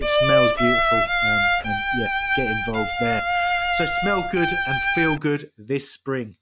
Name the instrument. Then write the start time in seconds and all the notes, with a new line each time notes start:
violin
0.01 D5
0.56 E5
1.07 F5
1.64 G5
2.73 F5
4.34 G5